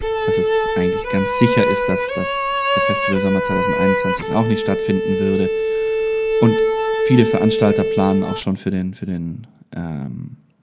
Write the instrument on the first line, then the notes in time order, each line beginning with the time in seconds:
violin
0.01 A4
1.03 B4
2.09 C#5
3.13 B4
4.21 A4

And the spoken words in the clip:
dass es eigentlich ganz sicher ist, dass, dass der Festival Sommer 2021 auch nicht stattfinden würde. Und viele Veranstalter planen auch schon für den, für den, ähm,